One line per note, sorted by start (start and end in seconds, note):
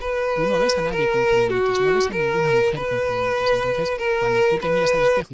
0.00 0.91 B4
0.91 1.49 A#4
1.49 2.10 F#4
2.12 2.73 A#4
2.75 3.98 B4
3.98 4.59 A#4
4.61 5.22 B4